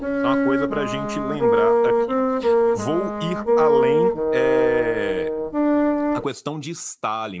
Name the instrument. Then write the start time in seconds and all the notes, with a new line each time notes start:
bassoon
0.00 C#4
0.69 G#3
1.38 A#3
2.07 C4
2.42 A#3
2.76 G#3
3.45 A#3
4.14 D#3
5.51 D4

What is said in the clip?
Isso é uma coisa para a gente lembrar aqui. Vou ir além. É a questão de Stalin.